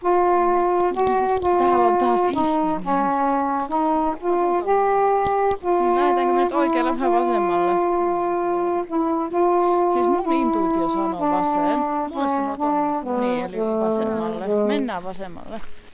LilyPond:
\new Staff \with { instrumentName = "saxophone" } { \time 4/4 \tempo 4 = 129 f'2 fis'4 f'4~ | f'4 dis'4 cis'2 | dis'4 f'4 g'2 | f'2 e'4 f'4~ |
f'2. e'4 | f'2 e'2 | d'2 cis'4 d'4 | b4 a2 gis4 | }